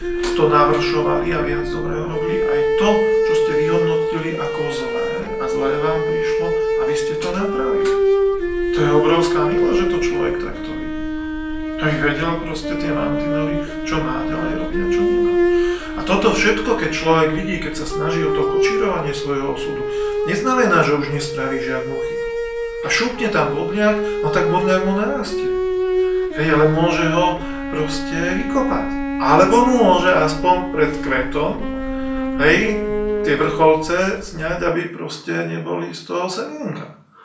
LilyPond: \new Staff \with { instrumentName = "viola" } { \time 4/4 \tempo 4 = 57 f'2 a'2 | ais'4 a'2 g'4 | f'2 dis'2 | d'4 dis'4 f'4 dis'4~ |
dis'4 g'4 gis'2 | ais'2 gis'2 | fis'4 dis'4 cis'2~ | cis'2 c'4 gis4 | }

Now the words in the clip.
to navršovali a viac dobrého robili, aj to, čo ste vyhodnotili ako zlé a zlé vám prišlo, aby ste to napravili. To je obrovská milosť, že to človek takto vidí. Aby vedel proste tie mantinely, čo má ďalej robiť a čo nemá. A toto všetko, keď človek vidí, keď sa snaží o to kočírovanie svojho osudu, neznamená, že už nespraví žiadnu chybu. A šupne tam bodliak, no tak bodliak mu narastie. Hej, ale môže ho proste vykopať. Alebo môže aspoň pred kvetom, hej, tie vrcholce sňať, aby proste neboli z toho semienka